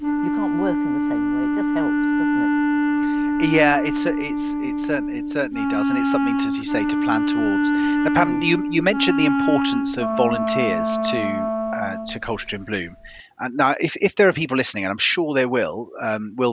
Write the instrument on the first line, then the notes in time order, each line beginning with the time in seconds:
clarinet
0.00 D4
5.51 C#4
6.64 D4
8.87 C#4
9.96 A3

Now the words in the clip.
you can't work in the same way. It just helps, doesn't it? Yeah, it's it's it's it certainly does, and it's something to, as you say, to plan towards. Now, Pam, mm. you you mentioned the importance of volunteers to uh, to Colchester Bloom, and now if if there are people listening, and I'm sure there will um, will